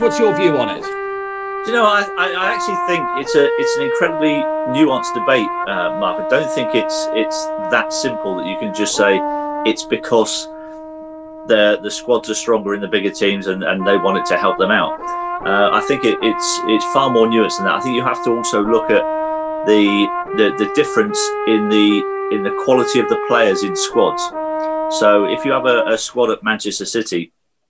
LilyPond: \new Staff \with { instrumentName = "trombone" } { \time 4/4 \tempo 4 = 74 d'4 g'2 f'4 | ais'4 dis'4 f'4 dis'4~ | dis'2. d'4 | dis'1~ |
dis'4 f'4 dis'8 f'8 g'4 | f'2. dis'4~ | dis'8 f'8 g'4 gis'4 g'4 | gis'4 g'8 f'8 dis'2 | }